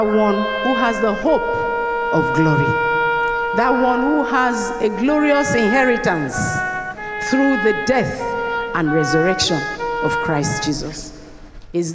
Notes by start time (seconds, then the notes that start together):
0.00 C5
1.25 A#4
5.06 G#4
6.30 F#4
6.96 G#4
8.18 A#4
8.84 F#4
9.47 G#4
9.78 A#4
10.41 G#4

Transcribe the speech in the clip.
one who has the hope of glory, that one who has a glorious inheritance through the death and resurrection of Christ Jesus. Is